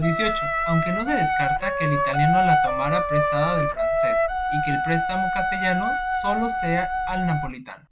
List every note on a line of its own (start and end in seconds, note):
0.01 1.04 E5
1.04 1.58 F#5
1.60 2.13 C#5
2.13 2.66 F#5
2.66 3.74 D5
3.75 4.27 E5
4.27 7.49 F#5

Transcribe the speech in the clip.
XVIII, aunque no se descarta que el italiano la tomara prestada del francés y que el préstamo castellano solo sea al napolitano.